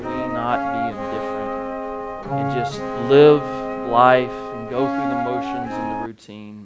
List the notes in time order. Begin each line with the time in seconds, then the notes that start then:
0.00 C4 D#4 G#4 D#5
0.45 C#4 F5
0.89 G#3 C4 D#5
2.25 C#3 C#4 F5
2.70 G#3 C4 D#5
4.73 C#4 F5
5.42 F#5
5.63 C4 D#4 G#5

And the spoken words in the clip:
we not be indifferent and just live life and go through the motions and the routine.